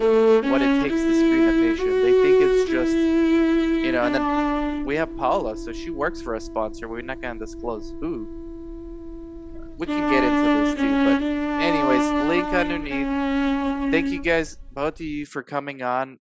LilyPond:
\new Staff \with { instrumentName = "viola" } { \time 4/4 \tempo 4 = 135 a4 cis'4 e'2 | fis'2 e'2~ | e'4 d'2 e'4~ | e'1~ |
e'1~ | e'2~ e'16 d'4.~ d'16~ | d'16 cis'4 d'2~ d'8.~ | d'4 cis'2. | }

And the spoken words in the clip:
what it takes to screen a patient. They think it's just, you know, and then we have Paula, so she works for a sponsor. We're not going to disclose who. We can get into this too, but anyways, link underneath. Thank you guys, both of you, for coming on.